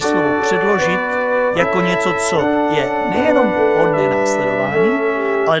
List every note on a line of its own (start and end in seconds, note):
0.00 0.40 D4
0.00 1.55 F#4
0.00 0.76 A4
0.00 1.58 D5
0.40 0.78 C#4
0.78 1.57 B3
0.78 1.56 B4
1.55 2.38 C#4
1.55 2.34 E4
1.55 3.14 A4
1.55 2.37 E5
2.36 4.72 D4
2.36 2.73 D4
2.36 3.92 F#5
2.73 3.12 C#4
3.14 3.54 B3
3.14 4.72 B4
3.56 3.95 A3
3.92 4.71 G3
3.92 5.50 E5
4.71 5.50 A3
4.71 5.51 C#4
4.71 5.13 A4
5.14 5.51 G4